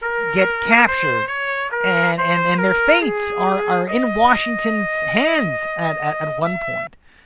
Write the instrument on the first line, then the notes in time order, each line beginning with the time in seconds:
trumpet
0.01 A#4
0.87 C5
1.27 C#5
1.71 A#4
2.17 C5
2.57 A#4
3.01 G#4
3.87 D#5
6.44 E5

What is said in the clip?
get captured, and, and, and their fates are, are in Washington's hands at, at, at one point.